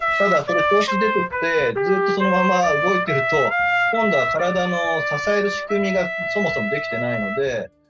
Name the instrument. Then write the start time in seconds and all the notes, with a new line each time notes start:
trumpet
0.00 E5
0.46 D5
0.87 C5
1.31 B4
1.75 G4
2.19 C5
2.62 D5
3.07 E5
3.50 F5
3.93 E5
4.38 D5
5.68 E5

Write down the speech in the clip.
ただそれ調子出てきてずっとそのまま動いてると今度は体の支える仕組みがそもそもできてないので、